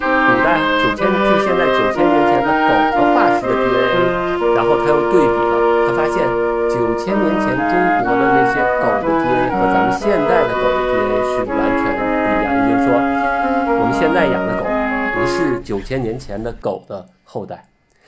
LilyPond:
<<
  \new Staff \with { instrumentName = "flute" } { \time 4/4 \tempo 4 = 123 c''2 d''4 dis''4 | f''4 g''4 f''4 dis''4~ | dis''4 d''2.~ | d''2~ d''8 dis''4 f''8~ |
f''8 fis''4 dis''4 gis''4 fis''8~ | fis''8 e''4 dis''2 cis''8~ | cis''8 dis''4 f''2~ f''8~ | f''4 dis''4. cis''4. | }
  \new Staff \with { instrumentName = "oboe" } { \time 4/4 g'4 c''4 b'4 c''4 | ais'2. c''4~ | c''4 ais'2.~ | ais'2.~ ais'8 gis'8~ |
gis'8 fis'2 b'4 ais'8~ | ais'8 b'2. gis'8~ | gis'1 | ais'2 gis'2 | }
  \new Staff \with { instrumentName = "clarinet" } { \time 4/4 dis'2 g'2 | f'4 dis'4 f'4 g'4 | f'1~ | f'2~ f'8 dis'4.~ |
dis'8 cis'4 b8 ais8 e'8 dis'8 cis'8~ | cis'8 gis'4 fis'2 e'8~ | e'8 dis'4 cis'2~ cis'8~ | cis'2 c'4 f'4 | }
  \new Staff \with { instrumentName = "bassoon" } { \time 4/4 c'4 gis4 g4 c'4 | d'4 dis'4 d'4 c'4 | f4 ais2.~ | ais2~ ais8 g4 gis8~ |
gis8 ais4 b4 e4 fis8~ | fis8 gis8 ais8 b2 cis'8~ | cis'8 c'4 cis'4 cis8 cis'8 c'8 | ais8 gis8 fis4 gis4 cis4 | }
>>